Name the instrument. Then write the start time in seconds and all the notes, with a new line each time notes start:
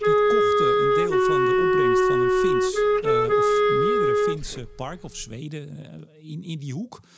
clarinet
0.00 G#4
1.09 F#4
2.73 G#4
3.03 A4
3.27 G#4